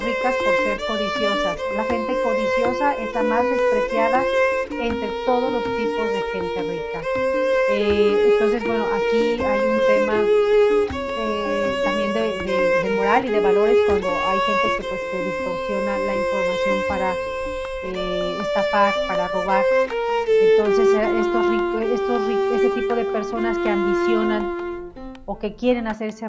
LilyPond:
\new Staff \with { instrumentName = "violin" } { \time 4/4 \tempo 4 = 77 c''4 d''4 c''2 | b'4 c''4 ais'2~ | ais'4 c''4 gis'4 ais'4 | c''4 gis'4 cis''2 |
c''8 ais'8 gis'4 cis''4 c''4~ | c''2. d''4~ | d''4 c''8 ais'8 a'8 g'8 f'4 | g'2 f'2 | }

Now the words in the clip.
ricas por ser codiciosas. La gente codiciosa es la más despreciada entre todos los tipos de gente rica. Eh, entonces, bueno, aquí hay un tema eh, también de, moral y de valores cuando hay gente que pues que distorsiona la información para eh, estafar, para robar. Entonces eh, estos estos ese tipo de personas que ambicionan o que quieren hacerse